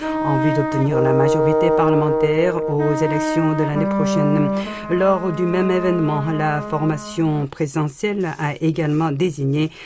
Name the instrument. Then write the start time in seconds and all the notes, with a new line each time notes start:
bassoon
0.00 D#4
0.88 D#3
2.77 D#4
3.73 G3
4.64 G#3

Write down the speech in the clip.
en vue d'obtenir la majorité parlementaire aux élections de l'année prochaine. Lors du même événement, la formation présidentielle a également désigné